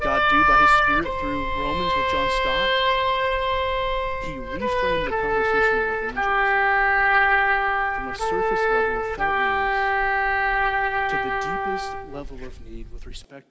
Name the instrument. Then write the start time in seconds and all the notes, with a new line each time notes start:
oboe
0.00 D5
1.04 C5
4.60 B4
5.10 A4
6.15 G4
8.19 A4
9.18 G4